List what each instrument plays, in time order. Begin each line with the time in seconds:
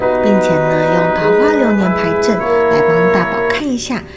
0.00 tuba B3, trombone D#4, horn F#4, trumpet B4
1.19 tuba G#3, horn G#4
1.81 trombone E4
2.38 tuba A#3, horn A#4, trumpet C#5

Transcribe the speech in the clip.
并且呢用桃花流年牌阵来帮大宝看一下